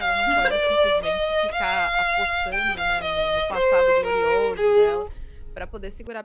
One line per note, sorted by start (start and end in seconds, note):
0.00 0.50 F5
0.50 1.00 D5
1.02 1.51 D#5
1.51 2.51 F5
2.51 2.76 G5
2.77 3.01 F5
3.01 3.51 D#5
3.54 4.03 C5
4.03 4.53 A#4
4.56 5.07 G#4